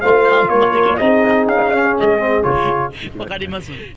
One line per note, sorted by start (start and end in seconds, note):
0.00 0.48 A3
0.00 0.99 F4
0.00 0.49 C5
0.00 0.48 F5
0.48 0.97 A#3
0.48 1.00 A#4
0.48 0.96 C#5
0.96 1.47 C4
0.96 1.72 D#4
0.96 2.96 G#4
0.96 1.45 D#5
1.47 1.95 C#4
1.47 1.97 F5
1.72 2.18 C#4
1.99 2.44 G#3
1.99 2.43 D#5
2.18 2.42 C4
2.42 2.93 C#3
2.42 2.91 F4
2.42 2.92 C#5